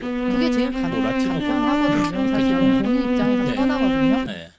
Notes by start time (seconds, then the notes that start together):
0.02 B3
0.71 C4
1.40 D4
2.14 C4
2.84 B3
3.55 C4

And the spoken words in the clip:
뭐. 그게 제일 간, 뭐 간편하거든요. 번역하고. 사실은 괜찮아요. 본인 입장에서 네. 편하거든요. 네.